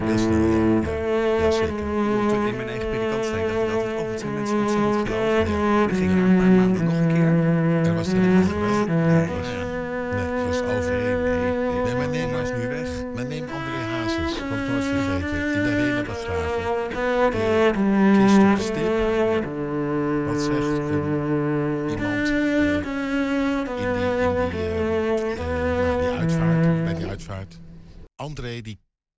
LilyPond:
\new Staff \with { instrumentName = "cello" } { \time 4/4 \tempo 4 = 71 a,4 a4 gis4 a4~ | a4 gis4 a8 gis8 fis4 | e4. fis8 gis8 e8 b4~ | b1 |
e'4 cis'4 d'4 ais4 | b8 a8 g4 a4 d4~ | d2 d'4 cis'4 | b4 a4 b4 e4 | }